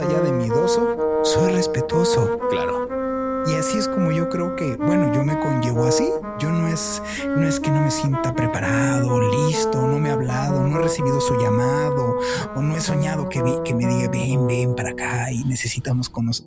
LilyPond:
\new Staff \with { instrumentName = "bassoon" } { \time 4/4 \tempo 4 = 126 f4 ais4 dis2 | ais4 b4 c'2~ | c'2 d'4 dis'4 | dis4 gis2 cis'4 |
dis'4 e'8 dis'8 cis'4 b4 | a4. gis8 fis8 e8 b4~ | b2 gis4 fis4 | e4 fis4 b,2 | }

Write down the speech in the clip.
allá de miedoso, soy respetuoso. Claro. Y así es como yo creo que, bueno, yo me conllevo así. Yo no es, no es que no me sienta preparado, listo, no me ha hablado, no he recibido su llamado o no he soñado que, que me diga, ven, ven para acá y necesitamos conocer